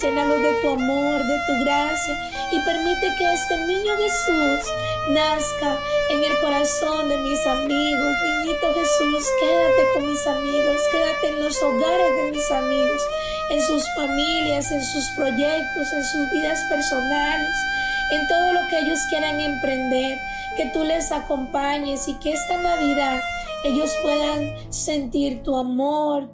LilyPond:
\new Staff \with { instrumentName = "violin" } { \time 4/4 \tempo 4 = 78 ais'4 f''2 g''4~ | g''4 f''4 dis''4 d''4~ | d''4 dis''4 f''4 d''4 | c''4 d''2 c''4 |
d''4 dis''4 f''4 g''4~ | g''1~ | g''1~ | g''4 f''4. dis''4. | }